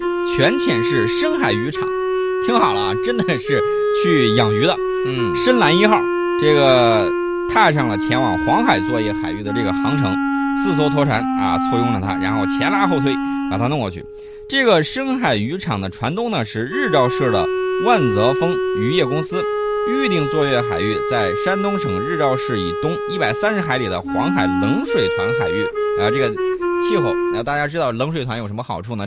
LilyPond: \new Staff \with { instrumentName = "clarinet" } { \time 4/4 \tempo 4 = 70 f'2 fis'2 | gis'4. fis'8 f'2~ | f'4 dis'2 cis'4~ | cis'4 c'4 cis'2 |
gis'2.~ gis'8 fis'8~ | fis'2~ fis'8 gis'4.~ | gis'1 | cis'4 ais'4 gis'8. fis'16 f'4 | }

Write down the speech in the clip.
全潜式深海渔场，听好了啊，真的是去养鱼的。嗯深蓝一号这个踏上了前往黄海作业海域的这个航程，四艘拖船啊簇拥着它，然后前拉后推把它弄过去。这个深海渔场的船东呢是日照市的万泽丰渔业公司，预定作业海域在山东省日照市以东一百三十海里的黄海冷水团海域啊、这个气候啊、大家知道冷水团有什么好处呢？